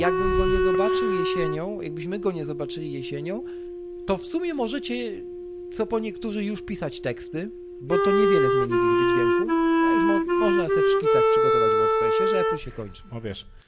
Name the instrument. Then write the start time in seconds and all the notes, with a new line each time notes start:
clarinet
0.00 F#4
1.57 F4
7.88 G4
8.68 F4
9.46 E4
10.25 F4
10.66 G4
11.02 A4